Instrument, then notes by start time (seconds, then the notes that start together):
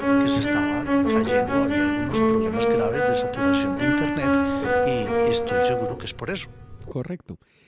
double bass
0.00 C#4
0.43 D4
0.86 C#4
1.05 A3
1.26 B3
1.47 C#4
1.68 D4
2.12 A3
2.53 A#3
2.94 B3
3.35 C#4
3.78 D4
4.20 C#4
4.64 B3
5.07 A#3
5.48 B3